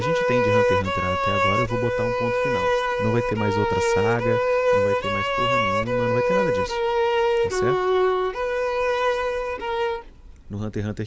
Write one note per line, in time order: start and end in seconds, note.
0.00 0.83 B4
0.84 1.67 C#5
1.68 3.34 B4
3.35 4.18 A#4
4.19 5.02 B4
5.02 5.85 C#5
5.86 6.68 B4
6.68 7.50 A#4
7.50 8.33 F#4
8.33 9.58 B4
9.59 10.01 A#4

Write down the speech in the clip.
gente tem de Hunter x Hunter até agora, eu vou botar um ponto final. Não vai ter mais outra saga, não vai ter mais porra nenhuma, não vai ter nada disso. Tá certo? No Hunter x Hunter